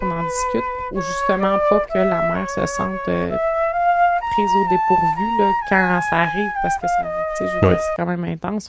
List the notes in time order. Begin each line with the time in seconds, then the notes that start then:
0.00 B4
0.94 C#5
1.38 D5
1.89 E5
2.34 C#5
3.28 E5
3.72 F5
4.20 A#5
4.67 A5
5.15 A#5
5.61 G#5
6.55 G5
6.81 F5
7.02 D#5